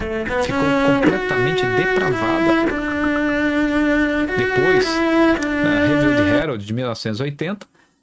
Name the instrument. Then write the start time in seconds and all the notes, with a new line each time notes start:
cello
0.00 A3
0.28 B3
0.49 C#4
1.09 F#4
2.11 E4
2.70 D4
4.27 F#4
4.83 E4
5.37 D4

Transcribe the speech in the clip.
Ficou completamente depravada. Depois, na Review de Herald de 1980,